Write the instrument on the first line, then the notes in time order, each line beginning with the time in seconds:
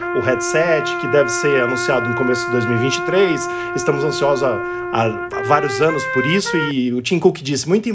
trumpet
0.00 F4
5.32 G4
5.88 C5
6.44 A#4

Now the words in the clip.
o headset, que deve ser anunciado no começo de 2023. Estamos ansiosos há, há, vários anos por isso, e o Tim Cook disse: muito em